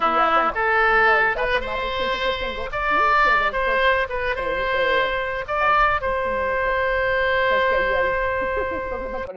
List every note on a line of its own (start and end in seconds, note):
0.00 0.52 E4
0.55 1.36 A4
1.36 1.61 B4
1.61 2.70 C5
2.71 3.52 D5
3.52 4.07 C5
4.09 4.35 B4
4.35 5.44 C5
5.47 6.01 D5
6.01 9.27 C5